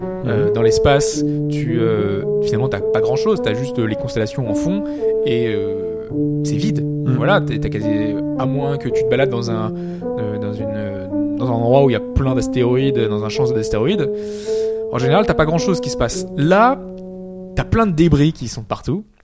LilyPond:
\new Staff \with { instrumentName = "tuba" } { \time 4/4 \tempo 4 = 108 fis8 gis8 a4 d4 e8 fis8 | gis4 a4 b4 cis'4 | d'4 a2 d4~ | d2 d'4 c'8 ais8 |
a8 g8 f4 b4 cis'4 | d'8 c'8 b4 c'4 gis4 | a4 gis4 a4 ais4 | b4 fis2. | }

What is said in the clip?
Euh, Mhm. dans l'espace, tu finalement t'as pas grand chose. T'as juste les constellations en fond et c'est vide. Mhm. Voilà, t'es- t'as quasi à moins que tu te balades dans un euh, dans une dans un endroit où il y a plein d'astéroïdes, dans un champ d'astéroïdes. En général, t'as pas grand chose qui se passe. Là, t'as plein de débris qui sont partout.